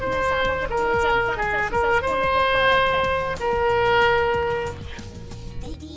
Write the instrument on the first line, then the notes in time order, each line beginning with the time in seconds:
oboe
0.00 C5
0.69 A#4
1.37 G#4
1.71 A#4
2.01 C5
3.40 A#4